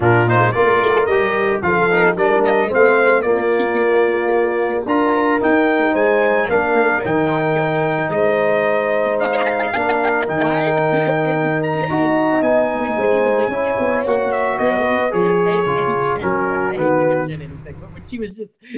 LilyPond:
<<
  \new Staff \with { instrumentName = "trumpet" } { \time 4/4 \tempo 4 = 111 ais'8 c''8 d''4 dis''4 f''4 | d''8 dis''8 f''4 d''2~ | d''4 ais''4 g''4 gis''4 | f''4 g''2 dis''4~ |
dis''4 f''2 g''4~ | g''4. ais''4. gis''4~ | gis''2 fis''8 e''8 dis''4 | cis''2 ais'4 b'4 | }
  \new Staff \with { instrumentName = "horn" } { \time 4/4 f'4 ais'2 a'4 | ais'4 c''4 f'2~ | f'4 ais'2 c''4 | ais'2. c''4~ |
c''2 ais'2~ | ais'2 dis''2 | c''4 cis''2 b'4 | gis'2 fis'2 | }
  \new Staff \with { instrumentName = "trombone" } { \time 4/4 d'8 dis'8 f'4 g'4 f'8 dis'8 | d'4 c'4 ais2~ | ais4 f'4 dis'2 | d'4 dis'2.~ |
dis'2 d'4 dis'4~ | dis'2 fis'4 dis'4~ | dis'4 e'4 fis'2 | gis'4 f'4 cis'4 b4 | }
  \new Staff \with { instrumentName = "tuba" } { \time 4/4 ais,4 ais8 a8 g4 f4 | g4 a4 ais2~ | ais4 d'4 dis'4 gis4 | ais4 dis2 gis4~ |
gis2 ais4 dis4~ | dis2 dis'4 b4 | gis4 cis'8 b8 ais4 b4 | f4 cis4 fis4 dis4 | }
>>